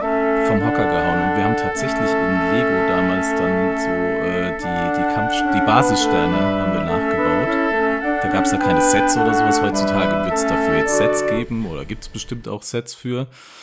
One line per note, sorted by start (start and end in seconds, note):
0.00 0.57 A3
0.00 0.57 C#4
0.00 5.73 A4
0.00 0.57 E5
0.57 1.72 D3
0.57 1.72 D4
0.57 1.73 F#5
1.74 4.58 A3
1.74 4.59 C#4
1.74 4.60 E5
4.58 5.43 D4
4.58 6.87 D4
4.58 6.31 F#5
5.43 5.72 C#4
5.72 5.98 B3
5.72 6.86 B4
5.98 6.26 A3
6.30 6.86 G3
6.30 8.00 E5
6.86 7.15 A3
6.86 7.14 C#4
6.86 8.57 A4
7.14 7.44 B3
7.14 7.43 D4
7.43 7.70 C#4
7.43 7.71 E4
7.70 7.99 A3
7.70 8.01 C#4
8.00 10.30 D4
8.00 8.28 D4
8.00 8.57 F#5
8.28 8.57 C#4
8.58 9.14 B3
8.58 9.14 B4
8.58 9.14 G5
9.14 9.70 A3
9.14 9.71 F#4
9.14 9.72 F#5
9.70 10.27 G3
9.70 10.29 B4
9.70 10.84 E5
10.29 10.86 A3
10.29 10.87 C#4
10.29 11.43 A4
10.84 11.43 D3
10.84 11.44 F#4
10.84 11.42 D5